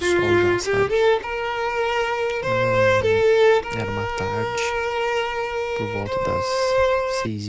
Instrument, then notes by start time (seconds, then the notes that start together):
violin
0.00 F4
0.64 G4
0.89 A4
1.22 A#4
2.42 C5
3.01 A4
3.63 A#4
6.06 C5